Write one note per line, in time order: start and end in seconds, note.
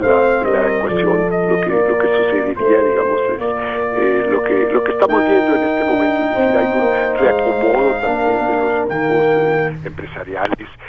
0.00 0.42 A3
0.00 0.85 C4
0.00 0.42 C5
0.00 0.44 F5
0.42 0.85 G3
0.42 0.86 A#4
0.42 0.86 D#5
0.85 1.69 F3
0.85 5.07 F4
0.85 1.70 A4
0.85 1.29 D5
1.30 1.69 D#5
1.69 2.54 A#3
1.69 2.54 A#4
1.69 2.53 D5
2.55 3.37 A3
2.55 3.40 C5
3.37 5.07 A#3
3.37 6.33 A#4
3.37 5.07 D5
5.07 5.89 D#4
5.07 8.03 D#4
5.07 7.16 G5
5.89 6.32 D4
6.33 6.78 C4
6.33 8.02 C5
6.79 7.21 A#3
7.16 8.85 F5
7.22 8.05 G#3
8.02 8.89 A#3
8.02 8.88 D4
8.02 9.71 A#4
8.88 9.73 D#3
8.88 9.73 A#3
8.88 9.73 G5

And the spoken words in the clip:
la de la ecuación, lo que lo que sucedería, digamos, es eh, lo que lo que estamos viendo en este momento, es decir, hay un reacomodo también de los grupos empresariales